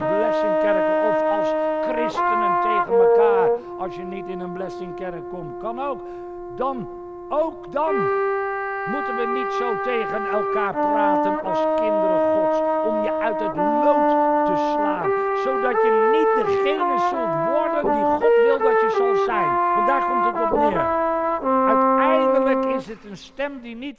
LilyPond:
\new Staff \with { instrumentName = "trombone" } { \time 4/4 \tempo 4 = 84 dis'2. f'4 | ais4 f'2.~ | f'2. g'4~ | g'2. d'4 |
dis'2. d'4~ | d'4 g'4 a'4 g'8 f'8 | e'4 d'8 ais'8 a'8 g'8 f'4~ | f'8 e'16 d'16 e'4 c'2 | }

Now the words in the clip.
blessingkerken of als christenen tegen elkaar. Als je niet in een blessingkerk komt, kan ook. Dan, ook dan moeten we niet zo tegen elkaar praten als kinderen Gods, om je uit het lood te slaan, zodat je niet degene zult worden die God wil dat je zal zijn. Want daar komt het op neer. Uiteindelijk is het een stem die niet